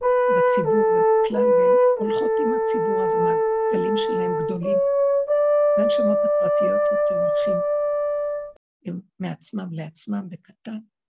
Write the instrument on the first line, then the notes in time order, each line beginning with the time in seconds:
horn
0.01 B4
0.64 A4
1.32 B4
1.97 A4
4.61 C#5
5.27 D5